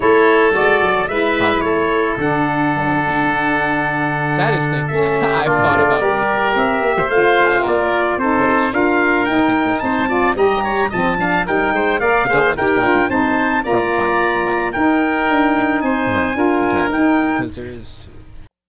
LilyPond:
<<
  \new Staff \with { instrumentName = "trumpet" } { \time 4/4 \tempo 4 = 110 cis''4 d''4 e''4 cis''4 | fis''1~ | fis''4 e''4 d''2 | e''4 f''4 d''4 c''4 |
f''4 g''4 a''4 ais''4 | a''4 g''4 f''4 g''4 | a''4 ais''2 g''4~ | g''4 gis''2 g''4 | }
  \new Staff \with { instrumentName = "oboe" } { \time 4/4 a'2 b'4 a'4~ | a'1~ | a'4. g'8 f'4 ais'4~ | ais'8. c''4~ c''16 ais'4 a'4 |
ais'2 c''8 d''8 dis''8 cis''8 | dis''8 f''8 ais'8 c''8 d''8 c''8 ais'4 | c''4 d''2 ais'4~ | ais'4 c''4 ais'2 | }
  \new Staff \with { instrumentName = "saxophone" } { \time 4/4 e'4 fis'4 e'2 | d'1~ | d'4 cis'4 d'4 g'4~ | g'4 f'2 dis'4 |
f'4 dis'4. f'8 g'4 | c'8 d'8 dis'4 ais'8 gis'8 g'8 f'8 | dis'4 f'2 dis'4~ | dis'2 f'4 dis'4 | }
  \new Staff \with { instrumentName = "tuba" } { \time 4/4 a4 gis8 fis8 gis4 a4 | d1~ | d4 a4 ais8 a8 g4 | c'8 ais8 a4 ais4 c'4 |
d'4 dis'4 c'4 g4 | f4 g8 gis8 ais4 dis'8 d'8 | c'4 ais2 dis'4 | d'4 c'4 d'4 dis'4 | }
>>